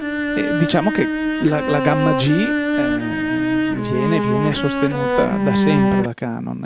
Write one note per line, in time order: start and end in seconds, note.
0.00 0.70 D4
0.70 1.46 D#4
1.49 2.25 C4
2.26 3.00 D4
3.00 3.76 D#4
3.76 4.52 G#3
4.54 4.91 C#4
4.91 5.28 B3
5.28 6.04 G3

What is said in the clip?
eh, diciamo che la, la gamma G eh, viene, viene, sostenuta da sempre da Canon